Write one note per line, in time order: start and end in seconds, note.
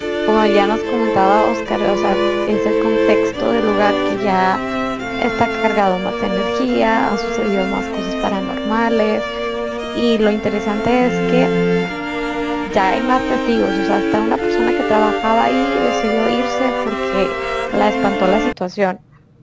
0.00 0.81 D4
0.00 0.82 F4
0.00 1.64 A4
0.00 0.83 D5
0.82 1.66 A3
0.82 1.66 E4
0.82 1.65 C5
1.65 2.49 G#3
1.65 2.50 F4
1.65 2.49 B4
1.65 2.48 D5
2.49 3.32 A3
2.49 3.34 E4
2.49 3.34 A4
2.49 3.33 C5
3.32 4.15 B3
3.32 4.17 D4
3.32 5.02 G4
3.32 4.16 D5
4.15 4.98 C4
4.15 5.83 C4
4.15 4.98 E5
4.98 5.82 A3
4.98 11.04 F4
4.98 5.81 F5
5.81 6.65 A#3
5.81 6.68 A#3
5.81 6.65 D5
6.65 8.32 A3
6.65 7.08 C4
6.65 7.92 F5
7.08 7.50 A#3
7.52 8.97 C4
7.92 8.33 D#5
8.33 10.20 A#3
8.33 9.78 D5
8.97 10.21 A#3
9.78 10.20 D#5
10.20 11.00 A3
10.20 11.87 C4
10.20 12.71 F5
11.00 11.84 F3
11.00 11.88 A4
11.88 12.71 A#3
11.88 12.69 D4
11.88 13.55 A#4
12.69 13.52 C4
12.69 13.53 D#4
12.69 14.37 G5
13.52 14.35 C#4
13.52 14.37 E4
13.52 15.22 A4
14.37 15.21 D4
14.37 14.79 F4
14.37 16.86 F5
14.79 15.20 G4
15.21 16.04 C4
15.21 16.05 G#4
15.21 16.88 D5
16.05 16.87 B3
16.05 17.69 G4
16.86 17.27 C4
16.86 18.53 C5
16.86 17.69 E5
17.27 17.69 A#3
17.69 18.53 A3
17.69 18.11 C4
17.69 18.53 F5
18.13 18.53 D4